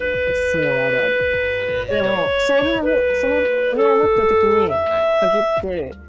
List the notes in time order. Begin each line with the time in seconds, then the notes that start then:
0.00 B4
1.87 C#5
2.82 B4
3.76 A4
4.68 E5